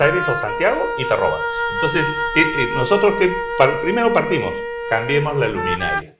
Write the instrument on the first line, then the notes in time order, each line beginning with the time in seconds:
oboe
0.00 F4
0.46 A#4
5.54 A4
5.79 G4